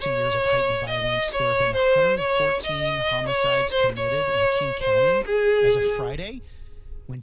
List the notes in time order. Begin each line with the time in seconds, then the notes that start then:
0.00 C#5
0.87 D#5
1.32 C#5
1.73 C5
2.17 C#5
2.63 D#5
3.26 C#5
3.70 C5
3.96 C#5
4.80 C5
5.26 G#4